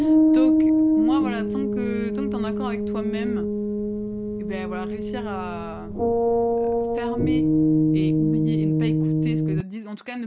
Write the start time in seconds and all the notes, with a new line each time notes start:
0.00 D#4
1.19 G#3
5.98 A#3
7.19 D#3